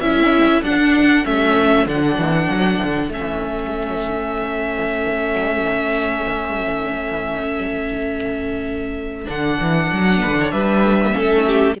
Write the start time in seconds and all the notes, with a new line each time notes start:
0.00 C#4 E4 A4 E5
0.61 D4 F#5
1.24 A3 C#4 E5
1.85 D3 D4 F#5
2.17 E3
2.49 F#3
2.83 D3
3.08 A3 C#4 E5
9.25 D3 D4 F#5
9.60 E3
9.92 F#3
10.21 D3 B4
10.40 C#5
10.51 G3 B4 E5
11.12 A3 C#4 A4
11.46 G4